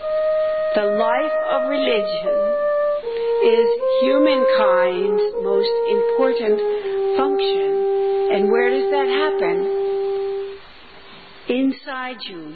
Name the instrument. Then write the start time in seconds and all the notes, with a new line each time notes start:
horn
0.00 D#5
2.25 D5
3.03 A#4
3.79 C5
4.93 G#4
5.33 A#4
6.45 G#4
6.81 G4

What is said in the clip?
The life of religion is humankind's most important function. And where does that happen? Inside you.